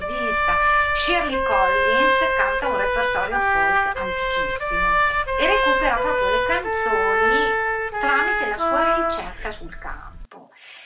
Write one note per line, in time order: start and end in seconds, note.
0.00 1.31 D5
1.31 2.62 C5
2.62 3.28 B4
3.30 3.95 G4
3.95 4.59 C5
4.59 5.25 D5
5.26 5.92 C5
5.96 6.62 B4
6.64 7.92 A4
7.92 8.57 G#4
8.57 9.23 E4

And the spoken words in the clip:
vista. Shirley Collins canta un repertorio folk antichissimo e recupera proprio le canzoni tramite la sua ricerca sul campo.